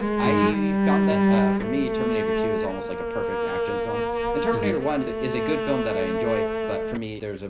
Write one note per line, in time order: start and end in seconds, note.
0.00 0.53 G#3
0.53 1.60 G3
1.62 2.68 A3
2.68 4.80 A#3
4.80 6.94 A3